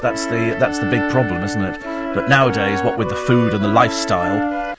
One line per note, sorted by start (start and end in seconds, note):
0.00 0.61 C#4
0.00 0.57 E4
0.00 2.08 A4
0.00 0.59 E5
0.57 1.76 D4
0.57 1.79 D4
0.57 1.78 F#5
1.79 2.38 C#4
1.79 2.38 E4
1.79 2.39 E5
2.10 2.38 B4
2.38 2.99 A#3
2.38 2.96 C#4
2.38 2.98 C#5
2.38 2.97 F#5
2.96 3.56 B3
2.96 3.56 F#4
2.96 3.86 B4
2.96 3.56 D5
3.56 4.15 C#4
3.56 4.18 E4
3.56 4.18 E5
3.86 4.45 A4
4.18 4.74 D4
4.18 4.74 F5
4.50 4.74 B4